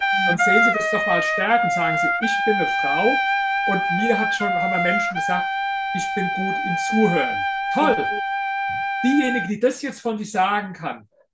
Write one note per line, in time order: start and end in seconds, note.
0.00 0.35 G5
0.38 0.74 F5
0.74 1.47 D#5
1.48 2.21 F5
2.21 4.39 G5
4.39 5.12 F5
5.14 9.51 G5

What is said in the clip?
Mhm. Dann sehen Sie das doch mal stark und sagen Sie, ich bin eine Frau und mir hat schon, haben wir Menschen gesagt, ich bin gut im Zuhören. Toll diejenige, die das jetzt von sich sagen kann,